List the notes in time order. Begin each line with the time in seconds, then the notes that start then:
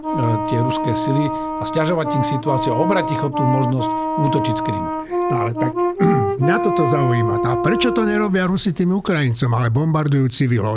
0.00 D#4
2.00 D4
2.42 D#4
3.29 D4
3.74 D#4
5.06 F4
5.52 D#4
5.72 F4
5.94 G4
6.36 F4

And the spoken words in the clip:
tie ruské sily a stiažovať tým situáciu a obrať ich o tú možnosť útočiť z Krymu. No ale tak mňa toto zaujíma. A prečo to nerobia Rusi tým Ukrajincom, ale bombardujú civilov?